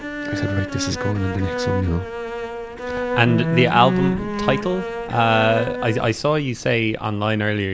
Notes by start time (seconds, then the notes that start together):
0.00 D4
0.69 C#4
0.93 B3
1.16 A#3
1.39 B3
1.84 A#3
2.78 B3
3.24 E3
3.73 F#3
4.17 G#3
4.63 A#3
5.12 B3